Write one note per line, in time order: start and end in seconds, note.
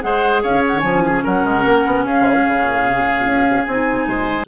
0.00 0.43 G#3
0.00 0.81 G#4
0.00 0.42 C5
0.00 0.42 F#5
0.42 0.82 C#4
0.42 1.03 C#5
0.42 0.63 F5
0.67 0.79 F#5
0.79 1.23 F3
0.79 3.68 C#4
0.79 1.20 G#5
1.05 1.23 G#4
1.23 1.44 F#3
1.23 2.04 A#4
1.23 2.05 F#5
1.44 1.64 G#3
1.64 1.84 A#3
1.85 2.05 B3
2.05 2.45 C#4
2.05 4.08 G#4
2.05 3.65 F5
2.48 3.25 C#3
3.25 3.65 C#4
3.65 4.06 C4
3.65 4.44 D#4
3.65 4.44 G#5
4.06 4.44 G#3
4.06 4.44 C5